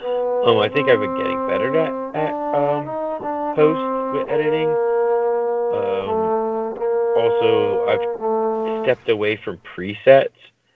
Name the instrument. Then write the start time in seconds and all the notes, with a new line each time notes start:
trombone
0.00 B3
0.70 C4
2.13 D4
2.84 D#4
3.22 D4
3.56 C4
4.29 A#3
6.04 A3
6.76 A#3
8.18 A3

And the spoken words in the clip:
Um, I think I've been getting better at at um post with editing. Um, also I've stepped away from presets